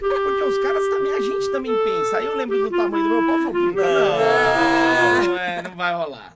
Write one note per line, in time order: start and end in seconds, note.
0.01 1.64 G4
1.64 2.47 A4
2.48 2.68 G4
2.70 2.90 F4
2.90 3.51 E4
3.51 3.71 F4
3.73 4.13 G4
4.13 4.54 A4
4.54 4.96 E4
4.96 5.37 F4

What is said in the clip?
Porque os caras também, a gente também pensa. Aí eu lembro do tamanho do meu pau e falo, puta, não, Não. não, é, não vai rolar.